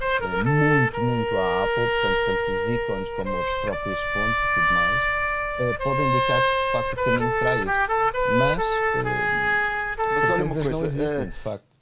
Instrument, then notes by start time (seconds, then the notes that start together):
oboe
0.00 C5
0.20 A#4
0.44 A4
0.92 A#4
3.25 C5
3.71 D5
5.79 C5
6.96 B4
7.19 A4
7.66 G4
7.88 A4
8.13 B4
8.57 A4
9.04 G#4
9.97 A4